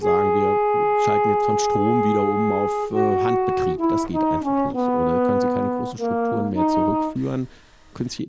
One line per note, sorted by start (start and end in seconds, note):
0.00 2.89 G#4
2.89 3.76 F#4
3.76 4.07 E4
4.11 4.41 D#4
4.41 4.71 C#4
4.71 5.93 B3
5.95 6.52 A#3
6.52 7.14 D#4